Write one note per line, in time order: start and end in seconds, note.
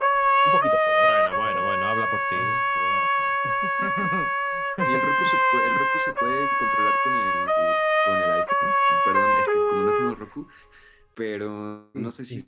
0.00 0.61 C#5
0.61 1.28 D#5
1.31 4.79 C#5
4.79 6.12 C5
6.15 7.46 C#5
7.46 8.46 D#5
8.47 9.14 C#5
9.14 9.47 C5
9.47 10.14 G#4